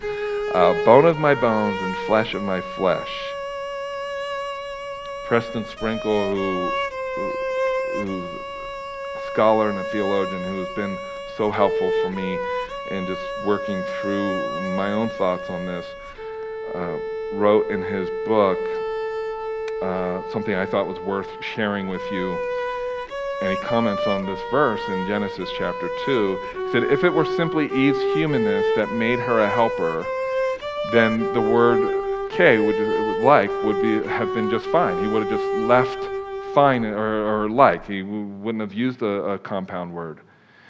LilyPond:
\new Staff \with { instrumentName = "violin" } { \time 4/4 \tempo 4 = 52 gis'4 ais'4 cis''2~ | cis''4 dis''8 cis''8 c''4 cis''4~ | cis''2 a'8 b'8 cis''4~ | cis''2 a'2~ |
a'2. b'4 | cis''8 d''8 ais'4 b'4 fis'4 | g'8 a'8 b'4 c''8 d''8 g'4 | a'4 g'8 fis'8 g'2 | }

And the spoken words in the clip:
uh, bone of my bones and flesh of my flesh. Preston Sprinkle, who, who's a scholar and a theologian who has been so helpful for me in just working through my own thoughts on this, uh, wrote in his book uh, something I thought was worth sharing with you. And he comments on this verse in Genesis chapter 2. He said, If it were simply Eve's humanness that made her a helper, then the word K, would, like, would be, have been just fine. He would have just left fine or, or like. He wouldn't have used a, a compound word.